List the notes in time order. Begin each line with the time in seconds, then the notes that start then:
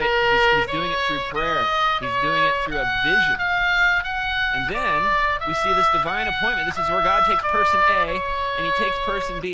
0.00 A#4
0.67 C#5
1.35 D#5
2.01 C#5
2.71 F#5
3.38 F5
4.03 F#5
4.73 D5
5.39 E5
6.06 F#5
6.75 E5
7.42 D5
8.07 C#5